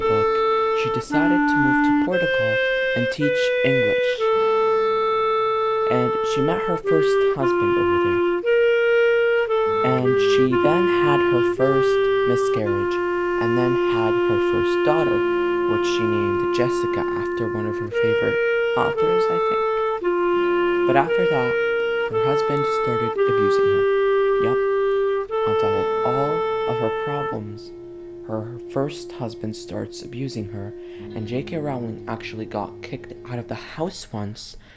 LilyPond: \new Staff \with { instrumentName = "clarinet" } { \time 4/4 \tempo 4 = 57 a'4 d'4 c''4 b'4 | a'2~ a'8 g'8 f'4 | ais'4 a'8 g'8 f'4 g'4 | f'1~ |
f'4 ais'4 a'4 f'4 | ais'4 a'4 g'2 | a'2 f'2~ | f'1 | }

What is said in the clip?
book, she decided to move to Portugal and teach English. And she met her first husband over there. And she then had her first miscarriage and then had her first daughter, which she named Jessica after one of her favorite authors, I think. But after that, her husband started abusing her. Yup. On top of all of her problems, her first husband starts abusing her, and J.K. Rowling actually got kicked out of the house once